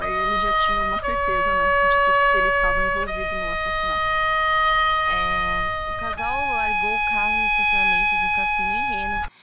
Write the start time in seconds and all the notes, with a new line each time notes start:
0.00 D#5
1.02 C#5
3.06 D#5
6.17 G#5